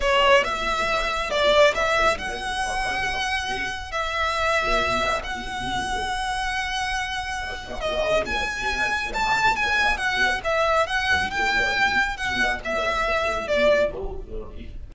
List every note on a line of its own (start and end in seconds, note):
0.01 0.43 C#5
0.43 1.30 E5
1.30 1.74 D5
1.74 2.17 E5
2.17 3.91 F#5
3.91 5.22 E5
5.23 7.80 F#5
7.80 8.24 D#5
8.25 9.12 G#5
9.13 9.56 A5
9.56 9.97 G#5
9.97 10.40 F#5
10.44 10.86 E5
10.86 11.30 F#5
11.30 12.16 G5
12.16 12.60 F#5
12.64 13.47 E5
13.47 13.91 D5